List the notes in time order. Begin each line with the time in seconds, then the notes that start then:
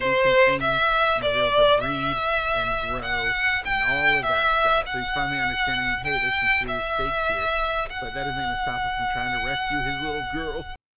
0.00 C5
0.60 E5
1.21 D5
1.80 E5
3.02 F#5
3.64 G5
4.22 E5
4.86 F#5
6.04 G5
6.67 E5
7.89 F#5